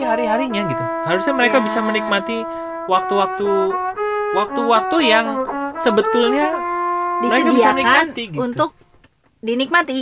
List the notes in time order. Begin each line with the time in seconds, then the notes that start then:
0.00 D#4
0.49 E4
2.92 F#4
3.45 E4
3.69 F#4
3.96 G#4
4.48 C#4
4.73 F#4
5.00 D#4
5.24 C#4
5.33 C4
5.50 C#4
5.74 E4
6.02 A4
6.24 G#4
6.40 F#4
6.52 F4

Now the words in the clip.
hari-harinya gitu. Harusnya mereka Ya. bisa menikmati waktu-waktu waktu-waktu yang sebetulnya mereka bisa disediakan menikmati gitu. untuk dinikmati